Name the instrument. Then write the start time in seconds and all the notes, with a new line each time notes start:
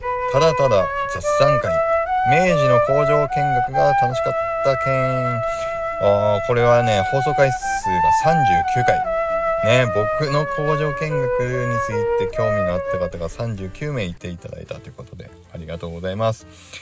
flute
0.01 B4
0.78 C#5
1.22 D5
1.64 E5
2.05 F#5
2.47 D5
2.86 E5
3.27 F#5
3.72 G5
4.10 E5
6.56 F#5
7.60 G5
7.83 A5
8.22 G5
8.63 F#5
9.04 E5
9.83 D#5
10.25 C#5
11.09 B4
11.51 C#5
11.90 A#4
12.32 D#5
12.73 C#5